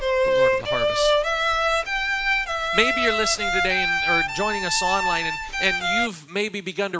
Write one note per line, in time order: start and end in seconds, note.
0.00 0.61 C5
0.65 1.23 D5
1.23 1.84 E5
1.85 2.46 G5
2.46 3.37 E5
3.38 3.68 F5
3.68 4.28 G5
4.28 5.49 A5
5.52 5.80 G5
5.80 6.07 F5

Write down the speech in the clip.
the Lord of the harvest. Maybe you're listening today and, or joining us online, and, and you've maybe begun to